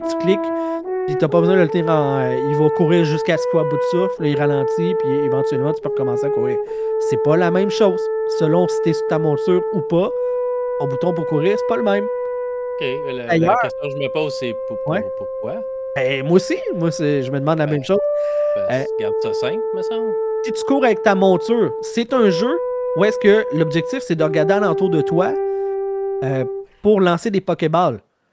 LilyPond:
\new Staff \with { instrumentName = "horn" } { \time 4/4 \tempo 4 = 72 e'4 fis'8 gis'8 a'2 | b'4 a'2 gis'4 | a'1 | b'1 |
c''1~ | c''4. d''4 a'4.~ | a'2~ a'8 b'4.~ | b'4 g'2. | }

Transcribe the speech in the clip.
tu cliques, puis t'as pas besoin de le tenir en. Il va courir jusqu'à ce qu'il soit à bout de souffle, il ralentit, puis éventuellement, tu peux recommencer à courir. C'est pas la même chose. Selon si t'es sur ta monture ou pas, ton bouton pour courir, c'est pas le même. OK. La, question que je me pose, c'est pourquoi? Ben, moi aussi, moi, je me demande la même ben, chose. Ben, euh, garde ça simple, me semble. Si tu cours avec ta monture, c'est un jeu où est-ce que l'objectif, c'est de regarder alentour de toi euh, pour lancer des Pokéballs.